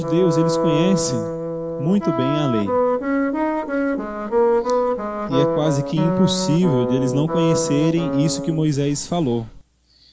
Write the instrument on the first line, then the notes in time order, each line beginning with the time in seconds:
bassoon
0.00 E3
1.99 E4
2.65 B3
3.00 C#4
3.32 D#4
3.66 C#4
3.97 G#3
4.29 A#3
4.62 B3
4.97 G#3
5.29 E3
5.60 C#3
5.96 F#3
6.59 B2
7.26 E3
7.95 C#3